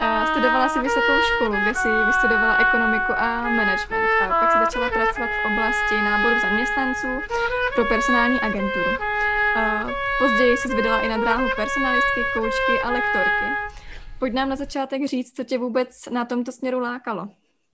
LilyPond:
\new Staff \with { instrumentName = "oboe" } { \time 4/4 \tempo 4 = 140 dis'2 ais'4. gis'8 | fis'1 | gis'4 a'4 e'4 b'8 a'8 | gis'1~ |
gis'4 ais'8 b'8 cis''2 | c''4 gis'2 cis''4~ | cis''4 c''4 ais'8 c''8 cis''4~ | cis''4 c''4 gis'2 | }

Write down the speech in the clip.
studovala si vysokou školu, kde si vystudovala ekonomiku a management a pak si začala pracovat v oblasti náboru zaměstnanců pro personální agenturu. Uh, později se vydala i na dráhu personalistky, koučky a lektorky. Pojď nám na začátek říct, co tě vůbec na tomto směru lákalo.